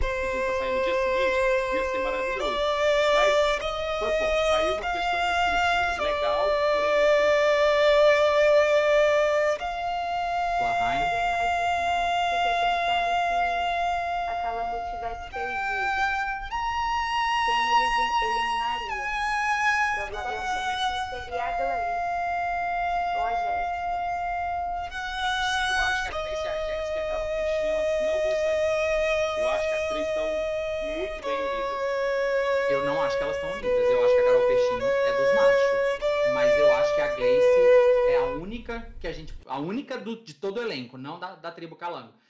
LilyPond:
\new Staff \with { instrumentName = "violin" } { \time 4/4 \tempo 4 = 50 c''2 d''4 dis''4 | f''4 d''2. | f''1~ | f''8. g''4 ais''2 gis''16~ |
gis''8. fis''4 f''2~ f''16~ | f''8. fis''4 dis''2~ dis''16~ | dis''2 cis''2 | b'4 cis''4 d''4 b'4 | }